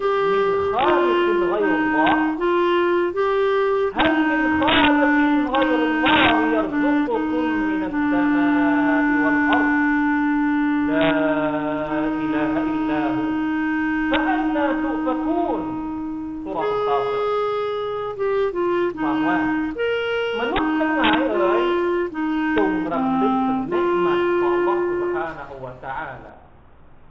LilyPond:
\new Staff \with { instrumentName = "clarinet" } { \time 4/4 \tempo 4 = 76 g'4 f'4 dis'4 f'4 | g'4 dis'4 d'4 dis'4~ | dis'8 d'8 dis'4 d'2~ | d'2. dis'4~ |
dis'1~ | dis'4 gis'2 g'8 f'8 | dis'4 ais'4 dis'4 f'4 | dis'4 c'4 f'2 | }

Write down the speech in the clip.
من خالق غير الله هل من خالق غير الله يرزقكم من السماء والأرض لا إله إلا هو فأنا تؤفكون سورة الفاصل ความว่ามนุษย์ทั้งหลายเอ๋ย จงรำลึกถึงเนืมัดของ Allah سبحانه และ تعالى